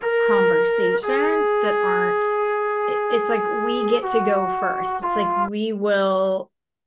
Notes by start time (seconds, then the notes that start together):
0.02 A#4
1.02 G#4
4.02 F#4
5.02 F4